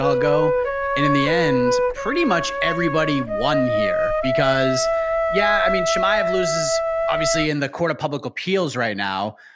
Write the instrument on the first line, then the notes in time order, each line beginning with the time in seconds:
flute
0.00 B4
0.64 C#5
1.27 B4
1.96 C#5
3.26 D#5
4.21 E5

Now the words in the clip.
all go. And in the end, pretty much everybody won here because, yeah, I mean, Chimaev loses obviously in the court of public appeals right now,